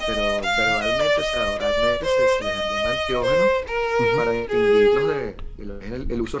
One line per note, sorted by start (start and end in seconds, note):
0.00 0.41 D#5
0.42 0.81 F5
0.81 1.01 D#5
1.01 1.18 D5
1.18 1.58 D#5
1.60 2.01 D5
2.03 2.41 C5
2.41 3.22 D#5
3.22 3.63 C5
3.67 4.47 A#4
4.47 5.29 G#4